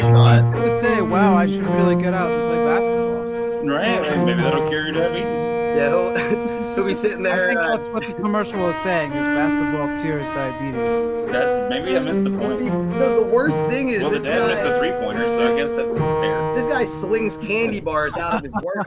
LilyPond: \new Staff \with { instrumentName = "double bass" } { \time 4/4 \tempo 4 = 109 ais,4 ais8 a8 g4 f4 | ais2. fis8 f8 | dis4 ais2.~ | ais2.~ ais8 dis'8~ |
dis'8 d'2 dis'4 ais8~ | ais8 b4 c'8 g8 gis8 f8 ais8~ | ais8 dis4 gis8 ais8 b4 ais8~ | ais4 dis2. | }